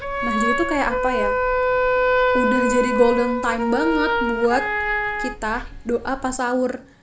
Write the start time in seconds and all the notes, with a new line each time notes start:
0.00 C#5
0.90 B4
3.57 A#4
4.49 G#4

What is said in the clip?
Nah jadi itu kayak apa ya? Udah jadi golden time banget buat kita doa pas sahur